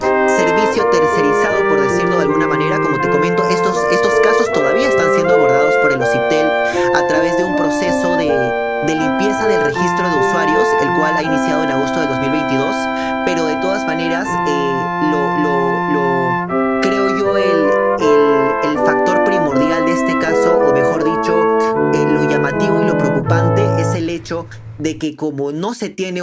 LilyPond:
<<
  \new Staff \with { instrumentName = "trumpet" } { \time 4/4 \tempo 4 = 80 c''4 d''2 c''4~ | c''4 d''4 e''4 f''4 | g''4 a''2 g''4~ | g''4 a''2 g''4~ |
g''2. a''4~ | a''2 e''4 d''4 | c''4 d''4 e''4. d''8 | cis''4 b'2 a'4 | }
  \new Staff \with { instrumentName = "horn" } { \time 4/4 g'8 a'8 ais'2. | a'4 ais'4 c''2 | d''4 c''4 d''2 | c''1~ |
c''1~ | c''2. b'4 | a'4 g'8 f'8 e'2~ | e'4 fis'4 e'8 d'8 cis'4 | }
  \new Staff \with { instrumentName = "trombone" } { \time 4/4 dis'4 f'4 g'2 | f'2 g'4 f'4~ | f'1 | e'4 f'2 e'4~ |
e'2. f'4~ | f'2 g'4. f'8 | e'4 d'4 c'4 b4 | a2 gis4 e4 | }
  \new Staff \with { instrumentName = "tuba" } { \time 4/4 c'4 ais8 gis8 g8 f8 dis4 | f4 ais8 a8 ais8 g8 a4 | ais4 f'8 e'8 d'8 c'8 ais4 | c'8 a8 f8 g8 a8 f8 c'4~ |
c'2. f4~ | f2 c'4 g4 | a4 b4 c'4 gis4 | a4 d4 e4 a,4 | }
>>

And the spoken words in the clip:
servicio tercerizado, por decirlo de alguna manera. Como te comento, estos, estos casos todavía están siendo abordados por el OCIPTEL a través de un proceso de, limpieza del registro de usuarios, el cual ha iniciado en agosto del 2022. Pero de todas maneras, eh, lo, lo, lo, creo yo, el, el, el, factor primordial de este caso, o mejor dicho, eh, lo llamativo y lo preocupante es el hecho de que como no se tiene